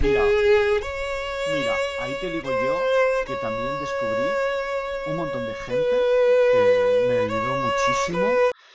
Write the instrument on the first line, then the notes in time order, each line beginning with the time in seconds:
violin
0.02 G#4
0.81 C#5
2.44 C5
3.26 C#5
5.69 B4
7.29 C#5
8.13 B4